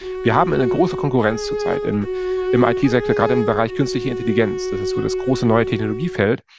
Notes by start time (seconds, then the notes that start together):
0.01 F#4
1.18 G#4
2.02 F#4
2.83 G#4
3.67 F#4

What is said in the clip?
wir haben eine große Konkurrenz zurzeit im, im IT-Sektor, gerade im Bereich künstliche Intelligenz. Das ist so das große neue Technologiefeld,